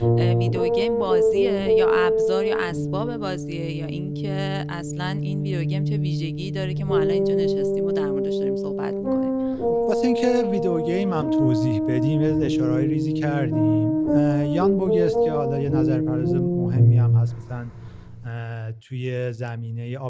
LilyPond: \new Staff \with { instrumentName = "tuba" } { \time 4/4 \tempo 4 = 111 ais,4 ais4 a8 g8 a4~ | a4 d2.~ | d1~ | d8. g2.~ g16~ |
g8. c'4 ais2~ ais16~ | ais8. dis'2~ dis'16 dis4~ | dis4 dis'4 d'4 g8 a8 | ais4 dis4 f4 ais,4 | }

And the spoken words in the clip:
video game بازیه یا ابزار یا اسباب بازیه یا اینکه اصلا این video game چه ویژگی داره که ما الان اینجا نشستیم و در موردش داریم صحبت می‌کنیم؟ خب واسه اینکه video game هم توضیح بدیم اشاره ریزی کردیم. یان بوگست که حالا یه نظریه پرداز مهمی هم هست مثلا توی زمینه